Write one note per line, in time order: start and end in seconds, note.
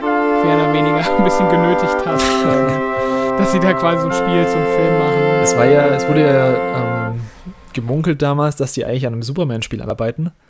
0.00 1.02 D4
0.00 1.02 F4
0.00 1.02 A4
0.00 2.06 F5
1.02 2.04 B3
1.02 2.04 D4
1.02 4.08 G4
2.04 7.13 C4
2.04 3.07 C4
2.04 4.08 E5
3.07 4.09 C3
4.08 7.14 F3
4.08 7.13 A4
4.08 7.13 F5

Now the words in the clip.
mehr oder weniger ein bisschen genötigt hat, ähm, dass sie da quasi so ein Spiel zum Film machen. Es war ja, es wurde ja ähm, gemunkelt damals, dass die eigentlich an einem Superman-Spiel arbeiten,